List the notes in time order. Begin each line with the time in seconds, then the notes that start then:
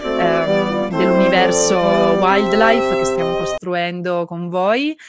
0.00 A3 C4 F#4 D5
0.44 G3 B3 G4
0.69 F4
0.89 A3 C4 E4 C5
1.15 G3
1.32 F3 A4 D5
1.80 G3 B3 G4
2.25 C3 C4 E5
3.18 D#5